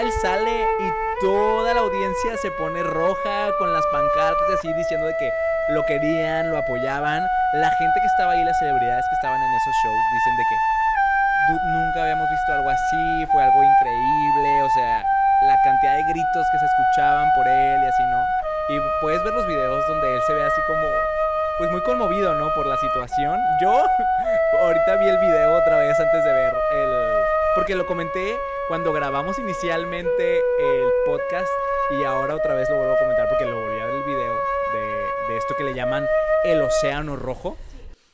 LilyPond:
\new Staff \with { instrumentName = "flute" } { \time 4/4 \tempo 4 = 52 a'4 b'4 cis''4 d''4 | e''2 fis''2 | a''4. g''8 fis''4. g''8 | a''4 g''4 fis''2 |
dis''1 | fis''4 e''2 dis''4 | cis''2 b'4 cis''4 | dis''4 cis''2 dis''4 | }